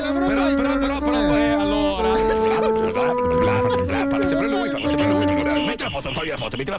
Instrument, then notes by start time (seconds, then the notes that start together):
bassoon
0.00 C#4
0.99 D4
1.96 A3
2.91 B3
3.85 C#4
4.81 D4